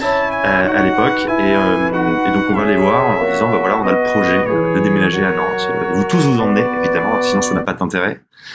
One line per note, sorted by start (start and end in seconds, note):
0.00 0.62 C#4
0.00 0.64 E4
0.00 0.95 C#5
0.00 0.31 A5
0.31 0.63 G#5
0.62 1.26 D#4
0.62 1.27 F#4
0.62 1.27 F#5
0.95 2.54 B4
1.27 1.91 E4
1.27 1.90 E4
1.27 1.91 G#5
1.90 2.54 D#4
1.90 2.57 F#4
1.90 2.54 F#5
2.54 3.17 C#4
2.54 3.21 G#4
2.54 3.84 C#5
2.54 3.82 E5
3.17 3.81 A#3
3.17 4.47 F#4
3.82 4.46 B3
3.82 5.10 B4
3.82 4.45 D#5
4.45 5.12 E3
4.45 5.11 G#4
4.45 6.37 C#5
5.10 6.40 F#3
5.10 7.65 F#4
5.10 6.38 A#4
6.38 7.65 B3
6.38 7.65 B4
6.38 7.65 D5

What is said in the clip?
à l'époque, et, donc on va les voir en leur disant, bah voilà, on a le projet de déménager à Nantes, de vous tous vous emmener, évidemment, sinon ça n'a pas d'intérêt,